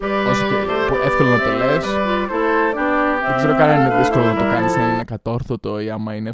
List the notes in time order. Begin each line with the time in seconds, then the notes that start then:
0.00 G3 G4 B4 D5
0.67 A3 C5
0.92 B3 D5
1.37 C4 E5
1.57 C5
1.82 G3 B4 D5
2.05 F4
2.28 A3 E4 A4 C5
2.72 B3 D4 G4 D5
3.19 C4 E5
3.65 A3 A4 F5
3.89 D4 B4
4.09 E4 C5 E5
4.35 G3 A#4
4.55 F3 A4 A5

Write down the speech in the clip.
Όσο και που εύκολο να το λες. Δεν ξέρω καν αν είναι δύσκολο να το κάνεις αν είναι κατόρθωτο ή άμα είναι